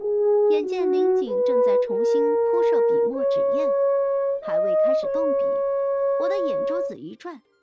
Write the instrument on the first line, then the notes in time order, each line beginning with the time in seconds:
horn
0.00 G#4
0.63 F#4
1.26 B4
1.87 A#4
3.13 C#5
4.42 D#5
5.02 C#5